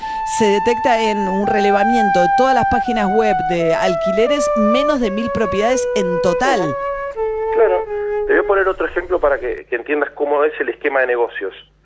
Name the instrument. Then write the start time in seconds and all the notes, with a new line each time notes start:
flute
0.00 A5
1.42 G5
2.83 F#5
3.57 E5
4.25 D5
5.00 C#5
5.70 B4
6.42 C#5
7.15 A4
7.85 G#4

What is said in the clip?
se detecta en un relevamiento de todas las páginas web de alquileres menos de mil propiedades en total. Claro. Te voy a poner otro ejemplo para que, entiendas cómo es el esquema de negocios.